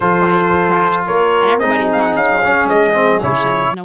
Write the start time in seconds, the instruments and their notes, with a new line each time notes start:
0.00 tuba F3, trombone F4, horn A4, trumpet C5
1.06 tuba A#3, horn A#4, trumpet C#5
1.59 tuba C4, trombone D#4, horn G#4, trumpet D#5
1.92 trumpet F5
2.01 trumpet F#5
2.15 tuba C#4, trumpet F5
2.43 trombone C#4
2.68 tuba G#3, trumpet D#5
2.93 trombone C4
3.22 tuba C#3, trombone E4, trumpet C#5